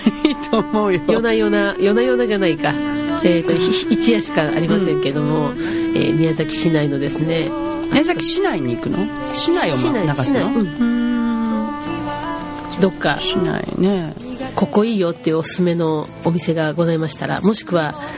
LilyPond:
\new Staff \with { instrumentName = "viola" } { \time 4/4 \tempo 4 = 141 d'2. e'4 | fis'4. e'8 d'4. e'8 | fis'4 e'4 d'8 e'8 fis'4 | b4 e'2 dis'4 |
e'1~ | e'4 d'2. | cis'4 d'2.~ | d'2. fis'4 | }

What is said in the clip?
いいと思うよ。夜な夜な夜な夜なじゃないか、えー、とひ一夜しかありませんけども、えー宮崎市内のですね。宮崎市内に行くの？市内を市流すの？うん。どっか。市内ね。ここいいよっていうおすすめのお店がございましたらもしくは